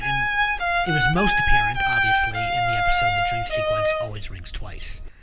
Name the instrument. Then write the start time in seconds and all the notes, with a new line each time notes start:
violin
0.00 G#5
0.59 F5
0.86 F#5
1.16 G#5
1.74 G5
2.34 F5
3.50 D#5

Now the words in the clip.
and it was most apparent, obviously, in the episode The Dream Sequence Always Rings Twice